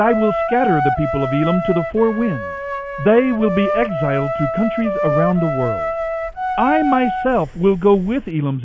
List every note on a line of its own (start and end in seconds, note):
0.00 0.48 E5
0.48 0.94 F#5
0.94 1.92 E5
1.95 3.39 C#5
3.39 3.87 D5
3.87 4.84 E5
4.84 5.32 D5
5.34 6.31 E5
6.33 7.31 F#5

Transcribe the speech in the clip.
I will scatter the people of Elam to the four winds. They will be exiled to countries around the world. I myself will go with Elam's